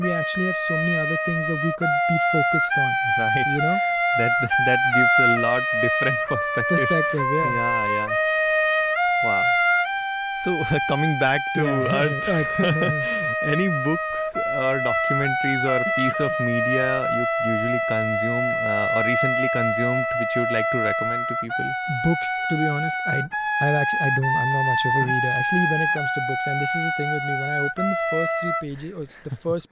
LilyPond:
\new Staff \with { instrumentName = "trumpet" } { \time 4/4 \tempo 4 = 67 dis''2 f''4 g''4 | f''4 g''8 f''8 dis''4 d''4 | c''4 dis''4 f''4 g''4~ | g''4 dis''2. |
e''4 fis''8 e''8 dis''4 e''4~ | e''1 | fis''2 gis''4 a''4 | gis''4 fis''2 e''4 | }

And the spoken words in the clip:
we actually have so many other things that we could be focused on. Right. You know, That that gives a lot different perspective. perspective. Yeah. yeah, yeah. Wow. So coming back to Yeah. Earth, Earth. any books or documentaries or piece of media you usually consume uh, or recently consumed which you would like to recommend to people? books to be honest i i've actually i don't i'm not much of a reader actually when it comes to books and this is the thing with me when i open the first three pages or the first